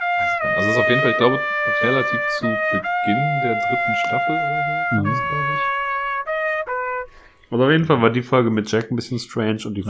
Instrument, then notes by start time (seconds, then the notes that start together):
trumpet
0.00 F5
0.40 D#5
1.20 D5
2.42 D#5
2.83 F5
5.04 C#5
6.26 D#5
6.67 B4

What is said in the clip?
Also es ist auf jeden Fall, ich glaube, relativ zu Beginn der dritten Staffel oder so kam Mhm. es, glaube ich. Also auf jeden Fall war die Folge mit Jack ein bisschen strange und die Ja.